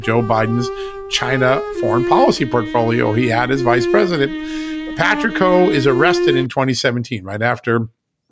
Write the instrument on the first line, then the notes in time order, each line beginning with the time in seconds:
viola
0.02 G4
1.16 G#4
1.75 F4
2.36 D#4
3.56 F4
4.10 D#4
5.01 D4
5.28 D#4
5.86 F4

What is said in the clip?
Joe Biden's China foreign policy portfolio he had as vice president. Patrick Ho is arrested in 2017, right after